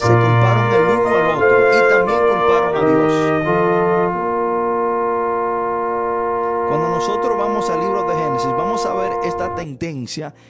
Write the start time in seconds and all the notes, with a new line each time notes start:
0.00 A#2 F4 A#4 D5
0.71 A#3
1.03 D#5
1.38 A3 C5 F5
2.06 A#3 A#4 D5
2.72 D#3 G4
2.79 D#5
3.44 F3 F4 A4
4.12 A#3 A#4 D5